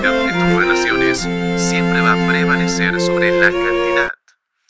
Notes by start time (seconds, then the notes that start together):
0.00 A3 C4 C5 F5
0.30 F3 F4 A#4
0.47 A4
0.59 C4 A#4 G5
0.89 C3 E4 G4
1.17 F3 C4 A4 F5
2.90 F4 C5
3.50 A#3 A#4 C#5